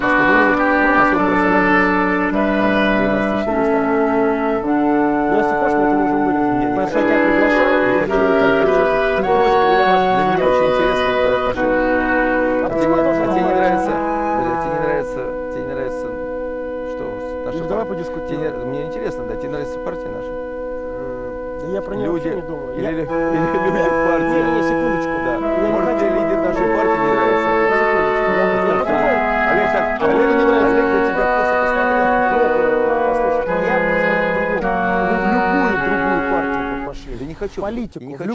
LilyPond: <<
  \new Staff \with { instrumentName = "flute" } { \time 4/4 \tempo 4 = 52 d''2 e''2 | fis''2 b'4 e''4 | fis''4 dis''4 b'4 e''8 fis''8 | gis''4 fis''2.~ |
fis''1 | gis''2 e''4 cis''4 | dis''4 e''4 cis''4 dis''8 cis''8 | b'2 ais'4 gis'4 | }
  \new Staff \with { instrumentName = "oboe" } { \time 4/4 fis'8 g'8 a'4 b'4 a'4~ | a'2 gis'4 ais'8 b'8 | cis''4 b'4 fis'4 b'4~ | b'1~ |
b'1~ | b'2. a'4~ | a'4 gis'4 fis'2~ | fis'4 gis'4 fis'2 | }
  \new Staff \with { instrumentName = "clarinet" } { \time 4/4 d'2. cis'4 | d'2 e'8 fis'8 g'4 | fis'2 dis'4 e'4~ | e'4 dis'2.~ |
dis'1 | e'1 | fis'4 b4 cis'4 b4~ | b8 ais8 gis4 ais8 b8 cis'4 | }
  \new Staff \with { instrumentName = "bassoon" } { \time 4/4 b4 fis4 g4 a4 | d2 d'4 cis'8 b8 | ais8 fis8 b4 b,4 e8 fis8 | gis8 e8 b2.~ |
b1 | e2 gis4 a4 | gis8 fis8 gis4 ais4 b4 | dis4 f4 fis4 cis4 | }
>>